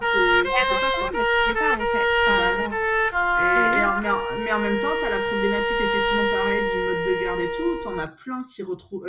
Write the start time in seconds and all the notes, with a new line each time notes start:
0.01 A#4
0.44 C5
1.13 A#4
1.54 A4
1.79 A#4
2.71 A4
3.12 F4
4.03 A#4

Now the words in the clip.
C'est. Tu peux pas, quoi. Bah, tu fais pas, en fait. Enfin, bah, non. Et, en, mais, en, même temps, tu as la problématique effectivement pareil du mode de garde et tout. Tu en as plein qui retrouvent.